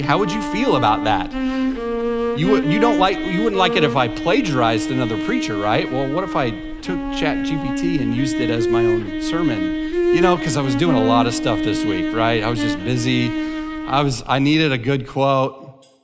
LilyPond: \new Staff \with { instrumentName = "viola" } { \time 4/4 \tempo 4 = 136 d'2. c'4 | ais4. c'8 d'4 dis'4 | ais4 dis'2.~ | dis'2.~ dis'8 cis'8~ |
cis'2~ cis'8 dis'4 f'8~ | f'8 dis'2 f'4 dis'8 | cis'8 c'4 dis'2~ dis'8~ | dis'8 d'8 dis'2. | }